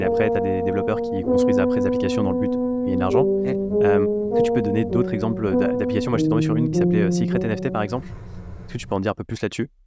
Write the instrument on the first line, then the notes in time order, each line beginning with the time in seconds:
tuba
0.00 A#3
1.26 B3
3.08 G3
3.69 G#3
4.31 A#3
4.89 F#3
5.50 B3
6.11 D#3
6.72 F3
7.30 F#3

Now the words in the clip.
Et après, tu as des développeurs qui construisent après des applications dans le but de gagner de l'argent. Est-ce que tu peux donner d'autres exemples d'applications? Moi, j'étais tombé sur une qui s'appelait euh, Secret NFT, par exemple. Est-ce que tu peux en dire un peu plus là-dessus?